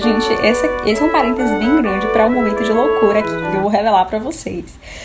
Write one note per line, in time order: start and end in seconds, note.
0.00 0.22 D4
0.00 0.92 F#4
0.00 0.44 A4
0.00 0.88 D5
0.22 0.45 C#4
0.44 0.91 B3
0.44 0.90 B4
0.88 1.36 C#4
0.88 1.83 A4
0.88 1.34 E5
0.94 1.37 E4
1.37 1.60 D4
1.37 1.61 D4
1.37 1.83 F#5
1.61 1.83 C#4
1.61 1.84 E4
1.83 2.03 B3
1.83 2.30 F#4
1.83 2.74 B4
1.83 2.28 D5
2.03 2.26 A3
2.28 2.77 G#3
2.28 3.41 E4
2.28 2.51 E5
2.55 2.73 D5
2.73 3.21 A3
2.73 3.19 A4
2.73 3.19 C#5
3.19 3.66 E3
3.19 3.42 G#4
3.19 3.64 B4
3.41 3.64 D4
3.41 3.66 F#4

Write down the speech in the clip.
Gente, esse, esse é um parênteses bem grande para um momento de loucura aqui que eu vou revelar para vocês.